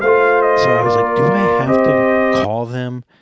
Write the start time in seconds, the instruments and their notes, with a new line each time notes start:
0.00 tuba A3, trombone F4, horn C5, trumpet F5
0.41 trumpet D#5
0.83 tuba A#3, horn A#4, trumpet D5
1.65 tuba C4, trombone G4, horn C5, trumpet D#5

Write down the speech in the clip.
So I was like, do I have to call them?